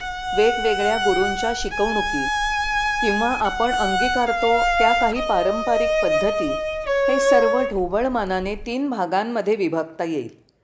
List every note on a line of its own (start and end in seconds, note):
0.00 1.70 F#5
1.70 3.41 G#5
3.44 4.26 F#5
4.26 5.12 F5
5.15 6.86 D#5
6.86 7.71 C#5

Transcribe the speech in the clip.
वेगवेगळ्या गुरूंच्या शिकवणुकी किंवा आपण अंगीकारतो त्या काही पारंपरिक पद्धती हे सर्व ढोबळमानाने तीन भागांमध्ये विभागता येईल.